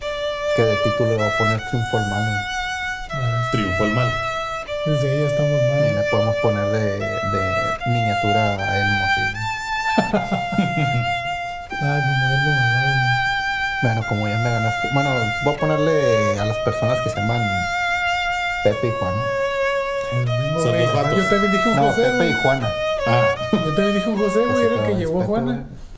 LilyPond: \new Staff \with { instrumentName = "violin" } { \time 4/4 \tempo 4 = 77 d''4. e''8 fis''2 | e''2 d''2~ | d''4 e''4 f''4 g''4 | a''4 f''2 g''4~ |
g''2 f''2 | cis''4 dis''4 f''2 | cis''2 dis''4 e''4 | fis''4 dis''8 cis''8 dis''4 cis''4 | }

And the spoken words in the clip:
que de título le voy a poner Triunfo al Mal, güey. A la vez. Triunfó el mal. Desde ahí ya estamos mal. Y le podemos poner de, de miniatura a Elmo así, güey. Nada como Elmo malvado, güey. Bueno, como ya me ganaste. Bueno, voy a ponerle a las personas que se llaman Pepe y Juana, güey. Es lo mismo, Son güey. vatos. Yo también dije un No, José, Pepe güey. y Juana. Ah, Yo también dije un José, güey. Pues sí, Era el que llevó a Juana.